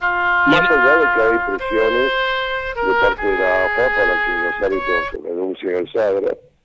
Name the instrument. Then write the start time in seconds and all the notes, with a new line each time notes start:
oboe
0.00 F4
1.59 C5
2.75 A#4
3.17 G#4
4.70 C#5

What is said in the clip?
Más allá de que hay presiones de parte de la AFA para que los árbitros renuncien al SADRA